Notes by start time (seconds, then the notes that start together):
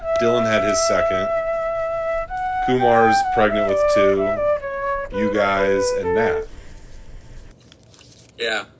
0.00 E5
2.27 F#5
2.78 G5
3.22 F#5
3.48 E5
3.68 D5
4.17 E5
4.36 D5
4.61 C#5
5.12 B4
5.33 C#5
5.45 D5
5.56 B4
6.02 A4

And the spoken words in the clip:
Dylan had his second. Kumar's pregnant with two. You guys and Nat. Yeah.